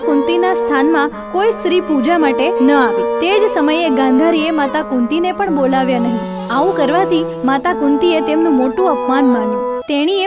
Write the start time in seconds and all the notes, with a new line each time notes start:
0.00 A#3
1.11 G#3
2.18 A#3
3.27 B3
3.82 A3
4.35 G#3
5.46 F#3
6.52 E3
7.66 A3
8.75 B3